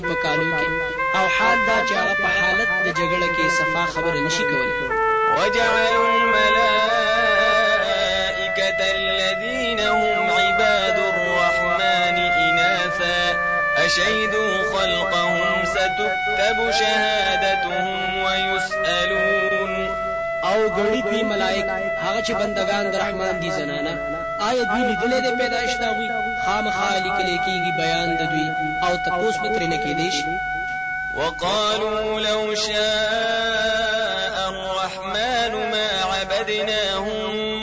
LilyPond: \new Staff \with { instrumentName = "trumpet" } { \time 4/4 \tempo 4 = 61 b'4 c''4 d''4 c''4 | b'4 a'8 b'8 c''4 d''4 | e''2 f''4 e''4 | f''4 d''2 e''4 |
fis''4 g''4 fis''4 dis''4 | e''1~ | e''4 fis''2.~ | fis''1 | }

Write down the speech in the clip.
په کالو کې؟ او حال دا چې هغه په حالت د جګړه کې صفا خبر نشي کولای. وجعلوا الملائكة الذين هم عباد الرحمن إناثا أشهدوا خلقهم ستكتب شهادتهم ويسألون أو غړي دوی ملائک هغه چې بندگان د رحمان دي زنانا۔ آیا دوی لیدلې د پیدائش دا وي خامخا لیکل کېږي بیان د دوی۔ أو تپوس پتر نه کې دیش وقالوا لو شاء الرحمن ما عبدناهم